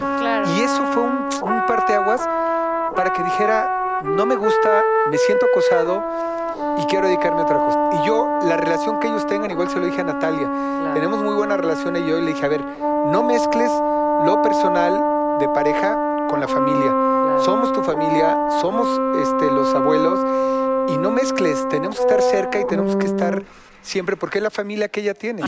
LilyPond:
\new Staff \with { instrumentName = "trombone" } { \time 4/4 \tempo 4 = 82 cis'2 fis'4 e'4 | fis'4. g'8 a'4 b'4 | e'4 d'2.~ | d'4 cis'2.~ |
cis'4. d'2~ d'8~ | d'2~ d'8 c'4.~ | c'8 d'4 c'2~ c'8~ | c'2 b4 g4 | }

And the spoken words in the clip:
Claro. Y eso fue un, un parteaguas para que dijera, no me gusta, me siento acosado y quiero dedicarme a otra cosa. Y yo, la relación que ellos tengan, igual se lo dije a Natalia, Claro. tenemos muy buena relación y yo y le dije, a ver, no mezcles lo personal de pareja con la familia. Claro. Somos tu familia, somos este, los abuelos y no mezcles, tenemos que estar cerca y tenemos que estar siempre porque es la familia que ella tiene.